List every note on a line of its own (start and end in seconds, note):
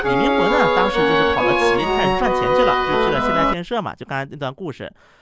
0.00 0.47 C#4
0.00 0.88 G#4
0.00 2.24 C#5
0.00 0.92 F5
0.47 0.91 B3
0.92 1.36 A#3
0.92 1.38 C#4
0.92 1.36 F#5
1.36 1.58 B3
1.36 1.82 F4
1.36 1.77 G#5
1.59 1.80 A#3
1.77 2.01 G#3
1.77 3.14 F#4
1.77 2.22 A#5
2.01 2.20 F#3
2.20 2.87 B3
2.20 3.12 D#5
2.28 3.54 B4
2.91 3.12 A3
3.12 3.54 G#3
3.12 3.33 B3
3.12 3.54 E5
3.33 3.54 C#4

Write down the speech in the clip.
李明博呢，当时就是跑到企业开始赚钱去了，就是去了现代建设嘛，就刚才那段故事。